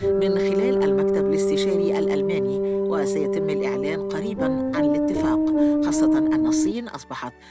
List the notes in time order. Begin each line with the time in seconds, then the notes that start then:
0.00 G3
4.37 C4
4.74 D4
5.15 D#4
5.53 D4
5.91 D#4